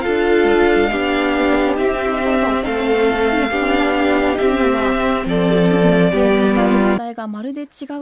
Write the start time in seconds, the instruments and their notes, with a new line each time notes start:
0.00 viola F4, violin A4 F5
0.06 cello D4
0.91 cello B3, viola D4, violin G4
1.76 viola C4, cello C4, violin E5
2.64 cello A3, violin A4 F5
3.50 cello B3, viola D4, violin G4
4.37 viola C4, cello C4, violin E5
5.25 cello F3, violin A4 D5
6.11 cello G3, viola B3, violin G4
6.56 violin F4